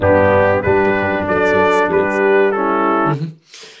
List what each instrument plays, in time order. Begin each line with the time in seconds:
0.00 tuba G2, trombone B3, horn D4, trumpet G4
0.62 tuba G3, trombone D4, horn G4, trumpet B4
1.27 tuba F#3, horn A4, trumpet D5
1.89 tuba G3, horn G4, trumpet B4
2.51 trombone C#4, horn E4, trumpet A4